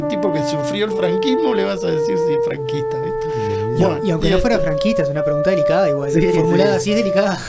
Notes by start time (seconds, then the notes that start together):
0.00 D4
0.86 A4
1.73 A#4
2.55 A4
4.30 C#5
5.14 D5
6.00 A4
6.87 D5